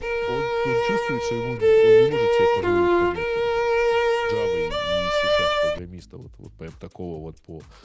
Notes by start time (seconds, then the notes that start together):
0.01 A#4
1.59 A4
2.11 A#4
2.62 F4
3.14 A#4
4.70 D5